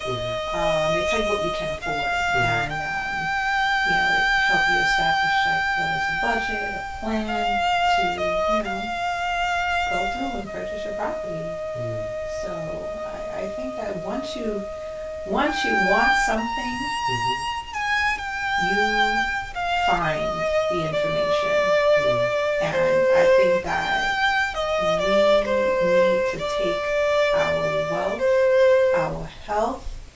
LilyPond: \new Staff \with { instrumentName = "violin" } { \time 4/4 \tempo 4 = 66 dis''2 f''4 g''4~ | g''1 | f''4 dis''8 f''2 dis''8~ | dis''1~ |
dis''4 g''4 ais''4. gis''8 | g''4. f''8 dis''4 d''4~ | d''4 c''4 g''4 dis''8 d''8 | c''4 d''2 c''4 | }